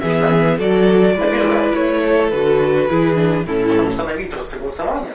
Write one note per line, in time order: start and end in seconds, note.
0.00 0.59 E3
0.00 0.59 B3
0.00 0.57 G#4
0.00 0.58 E5
0.57 1.15 F#3
0.57 1.17 F#4
0.57 1.15 A4
0.57 1.75 D5
1.15 1.72 G#3
1.15 2.32 E4
1.15 2.02 B4
1.74 2.31 A3
1.74 2.30 C#5
2.05 2.90 A4
2.30 2.89 D3
2.30 2.89 F#4
2.30 3.45 B4
2.89 3.45 E3
2.89 3.15 E4
2.89 3.46 G#4
3.15 3.43 D4
3.45 4.03 A2
3.45 4.05 C#4
3.45 4.04 E4
3.45 4.05 A4